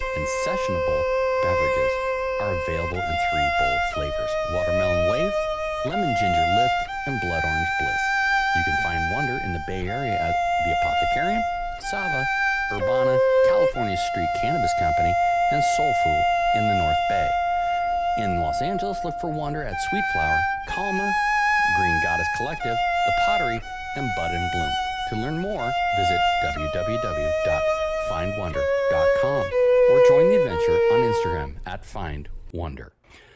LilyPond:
\new Staff \with { instrumentName = "violin" } { \time 4/4 \tempo 4 = 61 c''2. f''4 | dis''2 f''4 g''4~ | g''2 f''2 | g''4 c''4 f''2~ |
f''1 | g''4 gis''2 f''4 | fis''2 f''4 dis''4~ | dis''4 cis''4 b'4 ais'4 | }